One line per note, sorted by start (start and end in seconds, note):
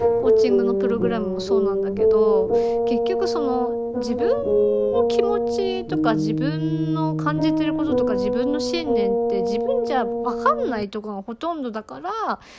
0.00 0.23 A#3
0.23 0.48 A3
0.48 0.97 G3
0.99 1.47 F#3
1.47 1.96 G3
1.97 2.46 A3
2.48 3.93 A#3
3.93 4.17 B3
4.17 4.42 A#3
4.44 4.92 G#3
4.92 5.88 A#3
5.88 7.35 D#3
7.38 7.87 D#4
7.89 8.85 B3
8.85 10.82 A#3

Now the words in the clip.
コーチングのプログラムもそうなんだけど、結局その自分気持ちとか自分の感じてることとか自分の信念って自分じゃ分かんないとこがほとんどだから、